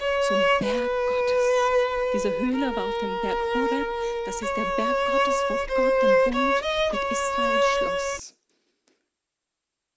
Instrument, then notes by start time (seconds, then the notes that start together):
violin
0.00 C#5
0.62 B4
2.53 A#4
4.41 C#5
5.68 C5
6.32 C#5
6.62 D#5
6.92 C#5